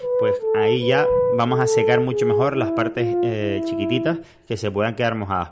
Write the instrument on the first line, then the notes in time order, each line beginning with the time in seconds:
horn
0.00 B4
0.40 A4
0.79 B4
1.46 A4
2.08 G#4
2.51 E4
2.95 F4
3.39 E4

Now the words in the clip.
pues ahí ya vamos a secar mucho mejor las partes eh, chiquititas que se puedan quedar mojadas.